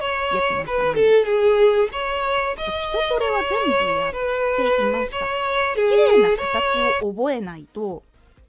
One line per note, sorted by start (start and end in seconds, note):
0.00 0.64 C#5
0.66 0.95 B4
0.95 1.25 A4
1.25 1.89 G#4
1.92 2.56 C#5
2.57 3.19 D#5
3.19 4.12 C#5
4.12 5.08 B4
5.12 5.75 C#5
5.75 6.38 G#4
6.38 7.02 C#5